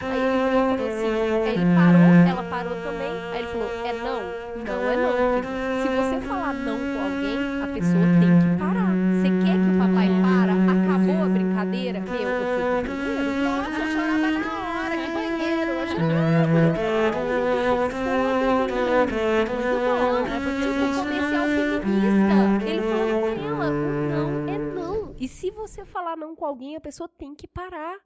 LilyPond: \new Staff \with { instrumentName = "cello" } { \time 4/4 \tempo 4 = 77 c'4 a4 f4 ais4~ | ais2 b4 c'4 | cis'2 f4 fis4~ | fis2.~ fis8 b8~ |
b8 cis'4 dis'4 e'4.~ | e'8 e4 a8 b4 c'4 | b8 a8 b4 cis'4 d'4 | g4 a4 d2 | }